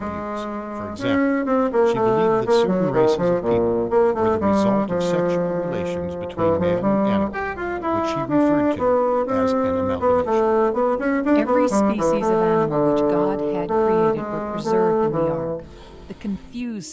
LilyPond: \new Staff \with { instrumentName = "bassoon" } { \time 4/4 \tempo 4 = 123 gis2 cis'4 c'8 ais8 | a4 ais8 fis8 dis8 f8 ais,4 | ais8 a8 g4 f2~ | f4 e8 f8 g4 g'8 f'8 |
e'4 d'4 b4 c'4~ | c'8 b8 a4 b8 cis'8 d'8 b8 | g8 e8 a4 d2 | a4 gis4 a4 e4 | }